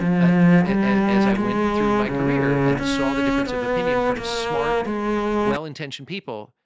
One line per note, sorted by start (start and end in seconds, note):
0.00 0.65 F3
0.65 1.35 G3
1.36 2.06 G#3
2.08 2.77 C#3
2.78 3.46 C#4
3.46 4.16 B3
4.17 4.85 A#3
4.85 5.55 G#3